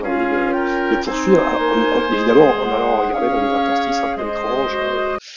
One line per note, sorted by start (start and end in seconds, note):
0.00 1.03 C#4
0.00 1.06 F4
0.00 0.54 G#4
0.00 0.52 F5
0.52 1.06 A#4
0.52 1.04 G5
1.05 1.57 C4
1.05 2.07 D#4
1.05 3.13 C5
1.05 2.60 G#5
1.58 2.10 A#3
2.07 3.12 G#3
2.07 4.66 G#4
2.62 3.14 F#5
3.12 4.15 C#4
3.12 4.16 C#5
3.12 4.17 F5
4.16 5.19 G#3
4.16 5.19 C5
4.16 5.19 D#5
4.67 5.19 F#4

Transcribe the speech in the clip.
envie de, de poursuivre. Alors, évidemment, en allant regarder dans des interstices un peu étranges. Hein,